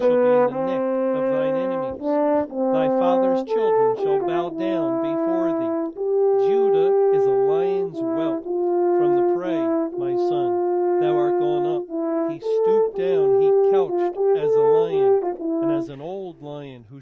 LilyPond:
\new Staff \with { instrumentName = "horn" } { \time 4/4 \tempo 4 = 121 b4 c'2. | d'4 c'2 a'4 | g'8 f'8 e'2. | g'1 |
e'4 f'2 e'4 | f'1 | e'4 a'4 g'2 | f'8 g'8 a'4 g'8. f'16 e'4 | }